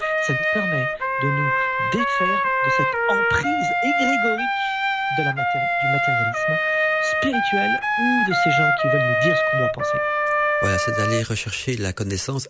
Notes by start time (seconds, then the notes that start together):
0.00 D#5
1.00 C5
1.97 C#5
2.44 C5
2.93 A#4
3.42 F5
4.37 G5
5.36 F5
6.33 D#5
7.31 G5
7.81 G#5
8.29 F5
8.78 D#5
9.79 D5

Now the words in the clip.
Ça nous permet de nous défaire de cette emprise égrégorique de la matéri- du matérialisme spirituel ou de ces gens qui veulent nous dire ce qu'on doit penser. Voilà, c'est d'aller rechercher la connaissance